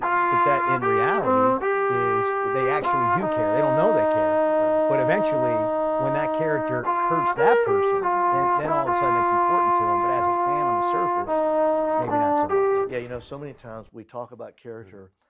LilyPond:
\new Staff \with { instrumentName = "trombone" } { \time 4/4 \tempo 4 = 149 f'2 g'4 c'4 | g'2. f'4 | dis'1~ | dis'1~ |
dis'4 f'4~ f'16 ais'8. g'4 | f'4. e'8 f'2~ | f'1 | dis'2 d'4 g'4 | }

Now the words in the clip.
but that in reality mm-hmm. is they actually do care. They don't know they care. Mm-hmm. Right. But eventually, when that character hurts that person, Mhm. then, then all of a sudden it's important to them. But as a fan on the surface, maybe not so much. Yeah, you know, so many times we talk about character,